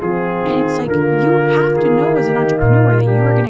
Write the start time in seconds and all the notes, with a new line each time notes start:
0.00 F3 C4 F4 G#4
0.42 D#3
0.84 D3 A#3 F4 A#4
1.73 D#3 G#4
2.14 D#4 G4
2.59 A#2 F4
3.04 D4 G4